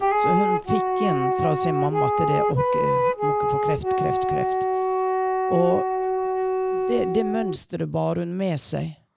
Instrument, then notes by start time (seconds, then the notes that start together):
saxophone
0.00 G#4
0.64 F#4
1.89 G#4
2.54 B4
3.15 G#4
3.78 F#4